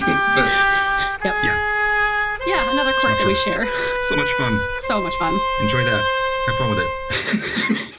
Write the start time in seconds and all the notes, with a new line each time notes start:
0.00 G4
1.20 G#4
2.39 C5
3.61 B4
4.82 C5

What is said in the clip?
but Yep. yeah, Yeah, another quirk that we share. so much fun. So much fun. Enjoy that. Have fun with it.